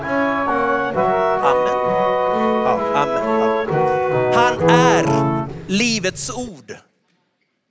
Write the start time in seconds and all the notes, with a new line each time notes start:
0.00 C#4 E4 G#5
0.06 C#5
0.47 A#3 C#4 F#5
0.94 F#3 F#4 B4 E5
1.07 A#4
1.39 B3 B4 D#5
1.86 F#3
2.32 A3
2.75 G#3 E4 E5
3.21 A3 A4 C#5
3.67 D#3 F#4 B4
4.12 B2 D#4
4.58 E3 B3 E4 G#4
5.02 C#3 A3 A4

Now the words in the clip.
Amen. Ja, amen. Ja. Han är livets ord.